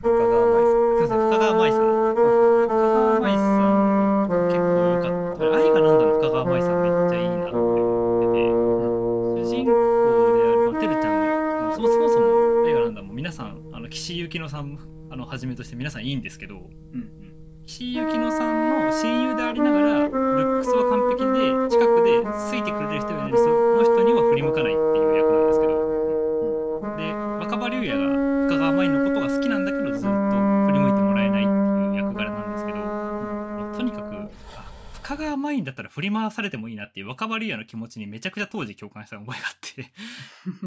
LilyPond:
\new Staff \with { instrumentName = "bassoon" } { \time 4/4 \tempo 4 = 56 ais4 a4 ais8 a8 g4 | f4 dis4 f4 ais,4~ | ais,4 ais4 dis'4 ais4 | dis1~ |
dis8. dis'4. d'8 c'8 b8 c'16~ | c'16 ais8 gis4 ais4 dis4~ dis16~ | dis4 gis4 cis'2 | g2 gis2 | }